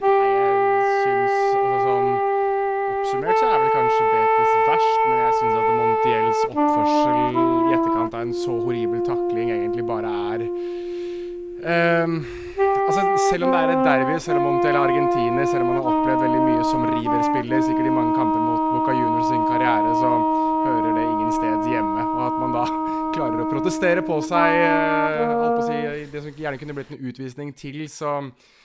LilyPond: \new Staff \with { instrumentName = "saxophone" } { \time 4/4 \tempo 4 = 74 g'1 | a'1 | d'4 e'4 f'2~ | f'2.~ f'8 g'8~ |
g'8 c'4 f'2 dis'8~ | dis'4 d'8 dis'2~ dis'8~ | dis'1~ | dis'2 d'4 ais4 | }